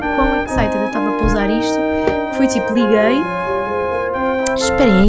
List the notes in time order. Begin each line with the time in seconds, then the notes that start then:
0.00 D4 A#4 G5
0.46 C4 D#4 C5 G#5
0.92 D4 F4 A#4
1.37 D#4 G5
2.07 D4
2.29 C4 C5
2.55 A#3
2.74 G#3 F4 G#5
2.99 G3
3.19 F3 C#5
3.45 G3
3.64 G#3 C5
3.90 A#3
4.12 C4 G5
4.38 E4
4.59 A4 F5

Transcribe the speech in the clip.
quão excited eu estava para usar isto. Foi tipo, liguei. Esperem